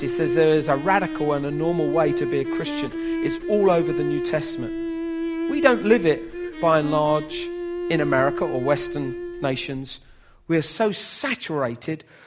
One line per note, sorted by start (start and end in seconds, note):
0.00 0.48 F4
0.48 1.45 D#4
1.49 2.44 F4
2.44 2.64 E4
2.64 2.88 D4
2.92 3.40 E4
3.41 4.37 F4
4.37 6.30 E4
6.32 6.52 F4
6.52 6.76 D#4
6.79 7.04 C#4
7.04 7.28 D#4
7.28 9.70 F4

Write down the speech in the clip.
He says there is a radical and a normal way to be a Christian. It's all over the New Testament. We don't live it by and large in America or Western nations. We are so saturated